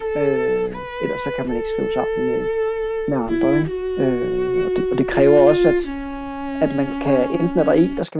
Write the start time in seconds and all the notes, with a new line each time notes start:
0.00 A4
0.73 B4
1.48 A4
3.28 E4
3.66 F#4
5.12 F4
5.84 C#4